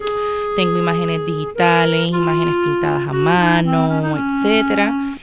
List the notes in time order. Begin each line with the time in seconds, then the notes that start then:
0.00 G#4
1.55 A#4
2.10 F4
3.09 F#4
3.36 D#4
3.63 C4
3.87 C#4
4.01 D#4
4.13 C#4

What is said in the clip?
Tengo imágenes digitales, imágenes pintadas a mano, etcétera.